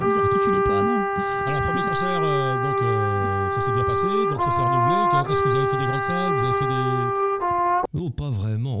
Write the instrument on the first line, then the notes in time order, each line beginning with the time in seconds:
trombone
0.00 G4
4.37 F4
5.25 G4
7.40 F4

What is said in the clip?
Vous articulez pas, non Alors premier concert, euh, donc euh, ça s'est bien passé, donc ça s'est renouvelé. Est-ce que vous avez fait des grandes salles Vous avez fait des Oh, pas vraiment.